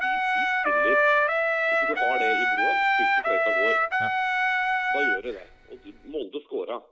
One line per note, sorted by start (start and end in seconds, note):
0.00 0.64 F#5
0.64 1.28 D5
1.28 1.93 E5
1.96 2.57 F#5
2.57 3.22 G5
3.23 3.89 E5
3.91 5.21 F#5